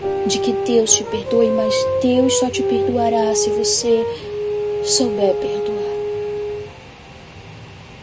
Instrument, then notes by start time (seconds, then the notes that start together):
horn
0.00 G4
0.85 G#4
1.03 A#4
1.25 C5
2.11 B4
2.52 G4
2.92 G#4
3.77 A#4
4.19 G#4